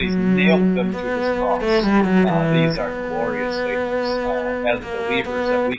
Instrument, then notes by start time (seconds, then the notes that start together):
cello
0.01 F#3
0.93 B3
1.61 A3
1.83 G3
2.04 F#3
2.29 E3
2.76 B3
4.82 A#3
5.25 B3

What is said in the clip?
He's nailed them to His cross, uh, these are glorious statements uh, as believers that we